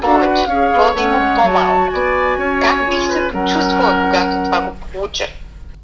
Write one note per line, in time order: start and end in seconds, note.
0.00 0.46 D4
0.00 0.47 F#4
0.00 0.23 A4
0.00 0.46 F#5
0.23 0.47 B4
0.46 0.70 C#4
0.46 0.96 G#4
0.46 1.90 C#5
0.46 0.93 F5
0.73 0.94 B3
0.94 1.17 A3
0.94 1.44 C#4
0.94 1.43 F#5
1.19 1.42 G#3
1.42 1.89 F#3
1.42 2.84 F#4
1.42 1.89 A5
1.89 2.37 B3
1.89 2.38 D5
1.89 3.31 G#5
2.37 2.84 C#4
2.37 3.08 C#5
2.84 3.33 C#3
2.84 3.31 F4
3.08 3.32 B4
3.31 4.74 F#3
3.31 4.73 C#4
3.31 4.74 A#4
3.31 4.75 F#5